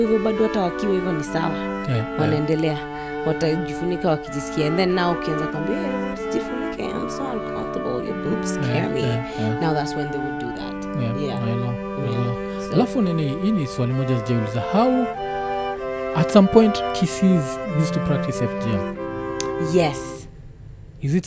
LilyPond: <<
  \new Staff \with { instrumentName = "flute" } { \time 4/4 \tempo 4 = 95 d''2 e''2 | fis''2~ fis''8. e''4 d''16~ | d''8. e''2 d''4~ d''16~ | d''4.~ d''16 e''4 fis''4~ fis''16~ |
fis''8. d''2.~ d''16~ | d''2 e''4 f''4 | g''4 e''4 f''4 e''4 | d''2 c''2 | }
  \new Staff \with { instrumentName = "violin" } { \time 4/4 a'4 fis'4 b'4 a'4~ | a'2.~ a'16 g'8 fis'16~ | fis'8. b'4 a'8 e'8 fis'4~ fis'16~ | fis'8. a'2.~ a'16~ |
a'8. b'2.~ b'16~ | b'2 c''2 | d''4 c''4 d''4 c''4~ | c''4 b'4 g'2 | }
  \new Staff \with { instrumentName = "clarinet" } { \time 4/4 fis'8 e'8 d'2 cis'4 | d'2~ d'8. cis'4 d'16~ | d'4.~ d'16 cis'4 a4~ a16~ | a8. d'4. cis'8 d'4~ d'16~ |
d'4.~ d'16 g'2~ g'16~ | g'2. a'4 | g'1 | a'4 g'8 f'8 e'2 | }
  \new Staff \with { instrumentName = "cello" } { \time 4/4 d'8 cis'8 b8 a8 g4 a4 | d2~ d8. a4 b16~ | b16 a8 g4 a4 d4~ d16~ | d8. fis4 a4 d4~ d16~ |
d8. g2.~ g16~ | g2 c'8 b8 a4 | b4 c'4 b4 c'4 | f4 g4 c2 | }
>>